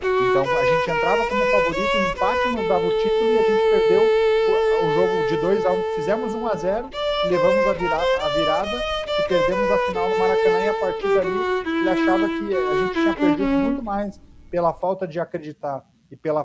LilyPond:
\new Staff \with { instrumentName = "violin" } { \time 4/4 \tempo 4 = 139 fis'4 b'4 ais'4 b'4 | cis''4 b'4 a'2~ | a'1~ | a'1 |
d''4 c''4 ais'8 c''8 d''4 | dis''4 d''8 c''8 b'4 a'4~ | a'4. g'8 fis'4 e'4~ | e'4 fis'4 e'8 d'8 cis'4 | }